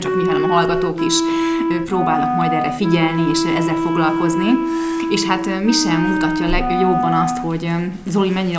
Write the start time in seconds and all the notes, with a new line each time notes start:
0.00 F#4
0.94 E4
1.87 B3
2.80 E4
5.63 D#4
6.55 B3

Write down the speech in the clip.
csak mi, hanem a hallgatók is próbálnak majd erre figyelni, és ezzel foglalkozni. És hát mi sem mutatja legjobban azt, hogy Zoli mennyire